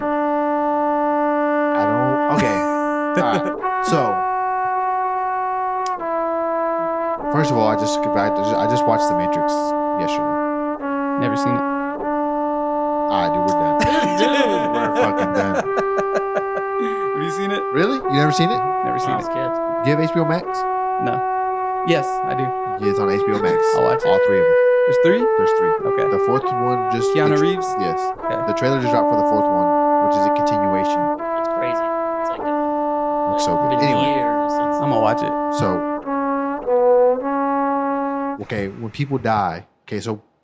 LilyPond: \new Staff \with { instrumentName = "trombone" } { \time 4/4 \tempo 4 = 50 d'2. fis'4~ | fis'4 e'4 d'2~ | d'4 cis'4 d'2~ | d'4 g'2 fis'4 |
e'4 fis'2 g'8 a'8 | b'4 a'8 g'8 fis'8 g'8 fis'8 e'8 | d'2 e'4 d'4~ | d'2 cis'8 b8 cis'4 | }